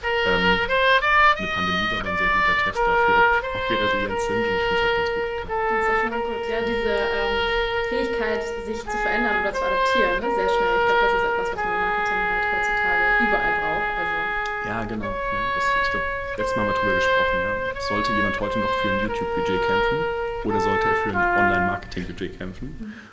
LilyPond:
\new Staff \with { instrumentName = "oboe" } { \time 4/4 \tempo 4 = 88 ais'4 c''8 d''8 dis''4 d''4 | ais'4 c''4 ais'2 | a'4 ais'2.~ | ais'4 gis'4 c''4 ais'4~ |
ais'4 gis'2.~ | gis'2 cis''2 | c''2 cis''4 c''4 | ais'2 a'4 f'4 | }